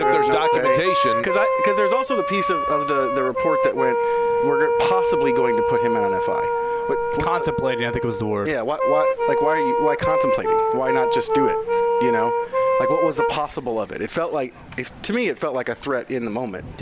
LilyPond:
\new Staff \with { instrumentName = "saxophone" } { \time 4/4 \tempo 4 = 144 gis'4 ais'8 c''8 cis''4 c''4~ | c''4 cis''2. | c''4 ais'2.~ | ais'1~ |
ais'1~ | ais'4 c''4 ais'2 | c''4 a'4 ais'4 a'4 | ais'2 c''4. ais'8 | }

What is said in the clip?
But if there's no documentation- because because there's also the piece of, of the, the report that went we're possibly going to put him in on FI. What, what's the- Contemplating, I think it was the word. yeah, why, why like why are you why contemplating? Why not just do it? You know, like what was the possible of it? It felt like if, to me it felt like a threat in the moment.